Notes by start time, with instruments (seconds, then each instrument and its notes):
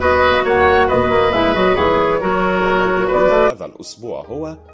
0.00 bassoon B3, clarinet F#4, oboe B4, flute D#5
0.44 bassoon A#3, oboe C#5, flute F#5
0.87 bassoon B3, oboe B4, flute D#5
1.09 bassoon A#3
1.32 bassoon G#3, clarinet E4, flute E5
1.53 bassoon F#3, clarinet F#4, flute D#5
1.75 bassoon E3, clarinet G#4, flute C#5
2.20 bassoon F#3, clarinet F#4, oboe A#4
3.07 bassoon B3, oboe B4, flute D5
3.29 bassoon A3